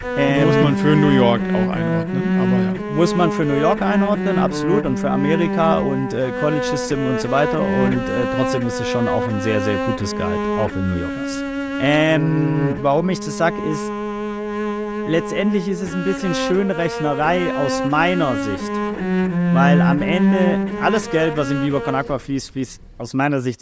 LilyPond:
\new Staff \with { instrumentName = "cello" } { \time 4/4 \tempo 4 = 87 b8 a8 g4 fis8 e8 fis4 | gis4 a8 g8 fis8 d8 g4~ | g4 b4 a8 b8 g8 c'8~ | c'8 b4 c'4 gis4 cis'8~ |
cis'4. cis4 gis4.~ | gis2. cis'8 c'8 | ais4 c'4 cis'4 gis8 fis8 | f4 g4 gis8 ais8 cis'8 ais8 | }